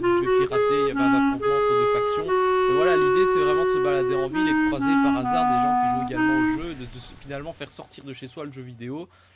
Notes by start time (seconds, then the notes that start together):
0.00 F4
0.23 F#4
0.49 G#4
0.91 C#4
1.39 G#4
2.25 F#4
4.30 D#4
4.75 C#4
5.20 B3
6.12 D#4